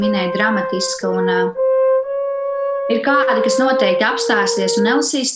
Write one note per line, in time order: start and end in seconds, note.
0.00 1.01 C5
1.01 1.52 A#4
1.55 2.03 C5
2.03 3.05 C#5
3.05 4.06 C5
4.08 5.09 A#4